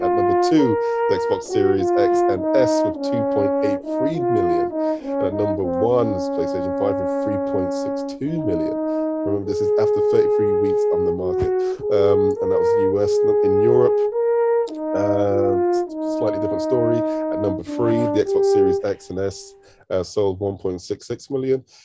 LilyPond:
\new Staff \with { instrumentName = "horn" } { \time 4/4 \tempo 4 = 102 f'4 ais'4. fis'8 f'4 | dis'4 cis'4. dis'8 f'4 | dis'8 cis'8 dis'8 c'8 cis'2~ | cis'2 dis'2 |
gis'2. fis'4 | gis'4 ais'4 gis'2 | ais'4 dis'4 f'4 dis'4~ | dis'2 d'4 g'4 | }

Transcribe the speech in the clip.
At number two, the Xbox Series X and S with 2.83 million. And at number one is PlayStation 5 with 3.62 million. Remember, this is after 33 weeks on the market. Um, and that was US. In Europe, uh, slightly different story. At number three, the Xbox Series X and S uh, sold 1.66 million.